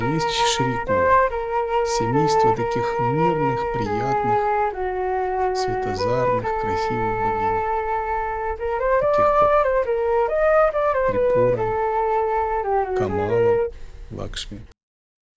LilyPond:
\new Staff \with { instrumentName = "flute" } { \time 4/4 \tempo 4 = 140 ais'2 c''4 ais'4~ | ais'4 a'4 ais'2~ | ais'4 gis'2 fis'4~ | fis'2 b'4 a'4~ |
a'1 | ais'8 c''8 d''4. c''8 ais'4 | dis''4 d''8 c''8 b'4 a'4~ | a'4. g'8 fis'8 gis'8 ais'4 | }